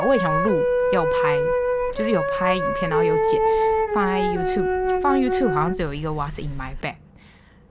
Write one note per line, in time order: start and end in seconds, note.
0.00 0.48 C#5
0.48 1.93 B4
1.94 2.90 C#5
2.90 3.86 A4
3.86 4.35 G#4
4.35 5.80 F#4